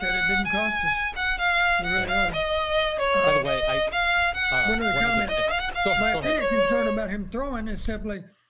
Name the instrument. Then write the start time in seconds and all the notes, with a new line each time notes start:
violin
0.00 F#5
0.45 G#5
1.15 F#5
1.38 F5
1.83 F#5
2.08 F5
2.33 D#5
2.98 C#5
3.45 D#5
3.91 F5
4.34 F#5
4.81 F5
5.28 D#5
5.50 F5
5.59 F#5
5.74 F5
6.22 D#5
6.40 C#5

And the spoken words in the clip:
that it didn't cost us. We really yeah. are. By the way, I uh, one of the comments. My immediate concern about him throwing is simply,